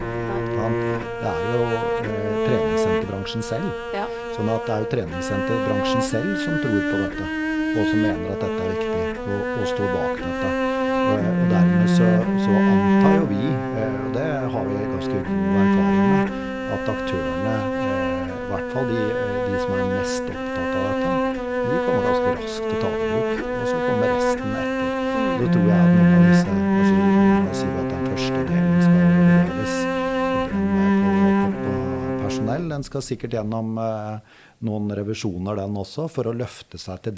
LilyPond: \new Staff \with { instrumentName = "cello" } { \time 4/4 \tempo 4 = 59 ais,4 ais4 a4 ais4~ | ais4 c'4 d'4 dis'4 | a4 b4 c'4 f4 | g4 c2 g4 |
c'2 b2 | c'4 b4 a4 b4 | c'4 f4 g4 c4 | f4 c'4 g4 c4 | }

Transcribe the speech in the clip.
Det er jo eh, treningssenterbransjen selv. Ja. Sånn at det er jo treningssenterbransjen selv som tror på dette og som mener at dette er viktig, og, og står bak dette. Og, dermed så, så, antar jo vi, eh, og det har vi ganske god erfaring med, at aktørene, eh, i hvert fall de, eh, de, som er mest opptatt av dette, de kommer ganske raskt til å ta det i bruk. Og så kommer resten etter. Mm. Og så tror jeg at noen av disse altså Nå sier vi at den første delen skal revideres. Og den på, på, på personell den skal sikkert gjennom eh, noen revisjoner, den også, for å løfte seg til